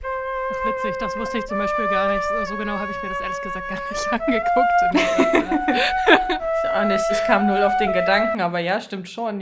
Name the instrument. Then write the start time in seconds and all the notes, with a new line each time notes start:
flute
0.02 C5
1.48 D5
2.46 C#5
3.92 D5
4.19 E5
4.43 F5
4.93 E5
5.46 F#5
6.39 E5
7.38 F#5
7.86 E5